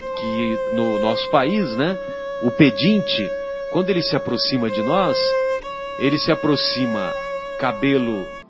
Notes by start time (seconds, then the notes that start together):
0.00 C5
1.87 C#5
4.67 C5
5.62 C#5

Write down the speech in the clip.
que no nosso país, né? O pedinte, quando ele se aproxima de nós, ele se aproxima cabelo